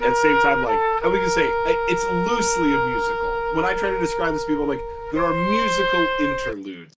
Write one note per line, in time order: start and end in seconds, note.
0.00 0.67 A#4
0.67 1.01 A4
1.01 5.15 A#4
5.15 6.53 C5